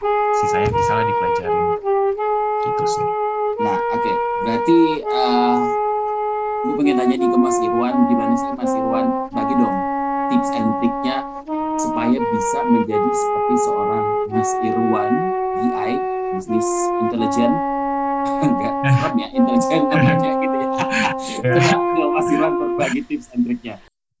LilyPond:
\new Staff \with { instrumentName = "saxophone" } { \time 4/4 \tempo 4 = 84 gis'4 ais'4 gis'8 g'8 gis'4~ | gis'4 ais'2 gis'4~ | gis'4. fis'8 f'4 cis'4 | c'4 cis'2. |
dis'4 ais'4 gis'2 | fis'2. f'4 | cis'2. c'4~ | c'2 f'2 | }